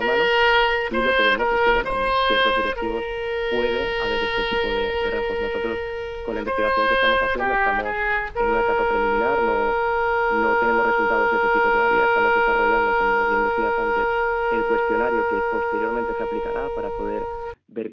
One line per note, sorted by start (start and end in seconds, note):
0.00 0.90 A#4
0.92 1.38 C5
1.38 1.84 A#4
1.84 2.76 C5
2.76 6.45 A#4
6.46 7.38 C5
7.38 7.83 G4
7.83 8.30 G#4
8.35 17.54 A#4